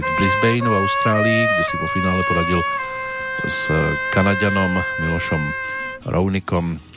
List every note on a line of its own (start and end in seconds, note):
0.01 0.57 C5
0.60 1.13 C#5
1.13 1.67 D#5
1.67 2.78 C#5
2.78 6.00 C5